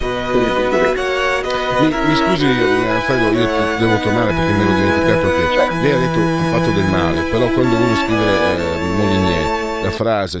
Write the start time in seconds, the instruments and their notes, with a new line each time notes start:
0.00 cello B2, viola F#4, violin B4 D#5
0.47 cello B3
0.70 violin E5
0.96 cello A#3, violin C#5 F#5
1.42 cello B3, violin B4 D#5
1.90 cello C#4, viola E4, violin A#4 E5
2.37 cello D#4, viola F#4, violin B4 F#5
2.86 cello E4, viola E4, violin G#5
3.33 cello A3, violin C#5 F#5
3.78 cello B3, viola D#4, violin B4
4.28 cello E3, viola E4, violin G#5
4.54 cello F#3
4.78 cello G#3
5.02 cello E3
5.23 cello B3, violin F#5
5.47 viola D#4
5.70 cello E3, viola E4, violin G#5
7.15 cello E4
7.61 cello C#4, violin C#5 A5
8.08 cello B3, violin D5 G#5
8.57 cello A3, violin C#5 A5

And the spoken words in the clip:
sarebbe un dovere. Mi, mi, scusi eh, Alfredo, io t- devo tornare perché mi ero dimenticato che certo. lei ha detto ha fatto del male, però quando uno scrive eh, Molinier, la frase,